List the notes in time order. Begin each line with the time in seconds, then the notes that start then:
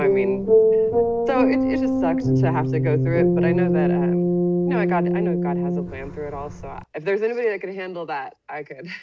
0.00 G3
0.46 A3
0.92 A#3
1.34 C4
2.24 C3
3.15 F3